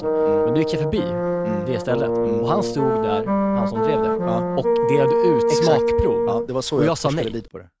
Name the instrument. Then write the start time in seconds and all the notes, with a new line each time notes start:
bassoon
0.00 D#3
0.95 F3
1.85 A#2
2.76 A3
3.25 G3
3.73 A3
4.17 F3
4.62 A#3